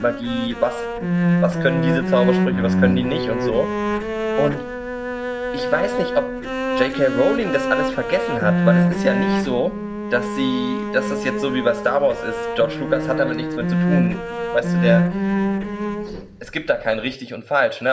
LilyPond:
\new Staff \with { instrumentName = "cello" } { \time 4/4 \tempo 4 = 119 cis'8 c'8 ais4 f4 e4 | fis4 fis,4 b,4 gis4 | a4 b2.~ | b8. c'4 cis'4 c'4 ais16~ |
ais8. f4 g4 gis4~ gis16~ | gis1 | ais4 dis2 f4 | ais4 f4 g4 gis4 | }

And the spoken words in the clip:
Magie, was, was können diese Zaubersprüche, was können die nicht und so. Und ich weiß nicht, ob J.K. Rowling das alles vergessen hat, weil es ist ja nicht so, dass sie, dass das jetzt so wie bei Star Wars ist. George Lucas hat damit nichts mehr zu tun. Weißt du, der, es gibt da kein richtig und falsch, ne?